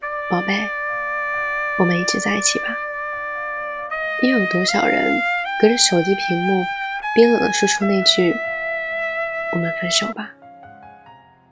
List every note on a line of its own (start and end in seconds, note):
0.02 3.90 D5
3.90 4.68 D#5
4.68 5.44 F5
5.44 7.00 G5
7.02 7.80 G#5
7.80 10.13 E5